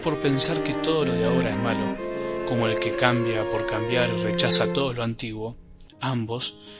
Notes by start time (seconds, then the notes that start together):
0.00 D#3 D#4 G4 D#5
0.50 D4
0.99 F3 C4 A4
1.47 G3 A#4
1.96 A3 F4 C5
2.92 A#3 C#5
3.37 A#4
3.88 F3 C5
4.37 A4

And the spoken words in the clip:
por pensar que todo lo de ahora es malo, como el que cambia por cambiar y rechaza todo lo antiguo, ambos